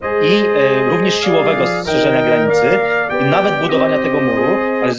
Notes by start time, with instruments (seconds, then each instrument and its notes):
0.00 tuba G#3, trombone G#4, horn C5, trumpet D#5
1.21 tuba G3, horn D5, trumpet F5
1.56 tuba F3
1.84 tuba D#3, trombone A#4, horn D#5, trumpet G5
2.46 tuba A#3, horn D5, trumpet F5
3.08 tuba B3, trombone G4, trumpet G5
3.68 tuba C4, horn C5, trumpet D#5
4.35 trombone G#4